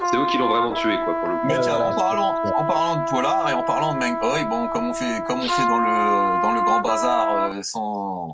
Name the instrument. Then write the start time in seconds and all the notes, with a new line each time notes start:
trombone
0.00 F4
0.72 E4
5.47 F4
6.86 E4